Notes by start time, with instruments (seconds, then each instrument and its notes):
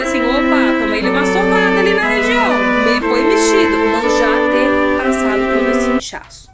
0.00 bassoon C4, viola C4, violin E4, trumpet E5
1.00 bassoon F#3, violin A4, trumpet D5
2.01 bassoon G#3, viola B3, violin B4, trumpet E5
2.50 trumpet D5
3.00 bassoon A3, viola E4, violin A4, trumpet C5
4.01 bassoon B3, viola D4, trumpet D5
4.51 violin G4
5.01 viola C4, bassoon C4, trumpet E5
5.52 viola B3